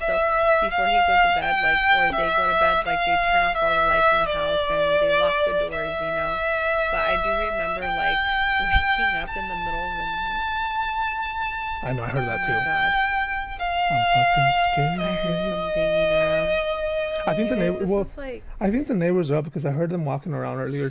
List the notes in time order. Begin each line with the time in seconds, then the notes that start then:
0.00 E5
0.70 F5
1.41 G5
2.12 E5
2.85 F5
3.54 E5
4.26 D5
5.71 E5
7.81 G5
9.27 A5
12.16 G5
13.58 F5
14.97 D#5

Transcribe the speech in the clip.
So before he goes to bed, like or they go to bed, like they turn off all the lights in the house and they lock the doors, you know. But I do remember like waking up in the middle of the night. I know, I heard that oh too. god. I'm fucking scared. I heard some banging around. I think You the neighbor. Well, like I think the neighbors are up because I heard them walking around earlier